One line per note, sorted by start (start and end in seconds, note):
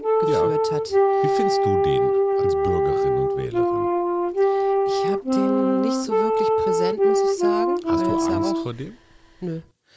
0.00 0.87 A4
0.87 3.47 G4
3.47 4.32 F4
4.32 5.19 G4
5.22 6.07 C4
6.07 6.94 A4
6.94 7.36 G4
7.36 7.79 F4
7.81 8.68 E4